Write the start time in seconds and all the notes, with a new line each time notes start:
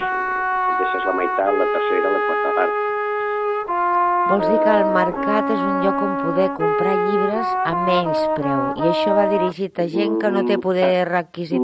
0.00 F#4
1.46 G#4
3.68 F4
4.37 D#4
5.15 C#4
6.59 G#4
7.33 F#4
7.70 F4
8.04 D#4
8.40 C#4
8.78 D#4